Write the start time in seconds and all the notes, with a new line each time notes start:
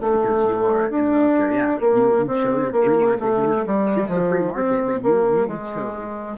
0.00 A3
0.89 D4
1.80 A#3
2.26 C4
2.71 A#3
3.19 A3
3.66 G3
4.08 F3
4.54 C4
5.02 A#3
5.47 G#3